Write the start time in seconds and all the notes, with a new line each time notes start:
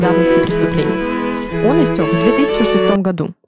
0.00 E3 G#3 B3 E4
0.24 D#3 F#3
0.46 E3 G#3 E4 B4
0.75 F#3 A3
0.98 G#3 B3
1.50 E3 E4 G#4
1.98 A3 A4 C#5
2.48 G#3 F#4 D5
2.71 F#3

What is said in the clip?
давности преступлений. Он истек в 2006 году.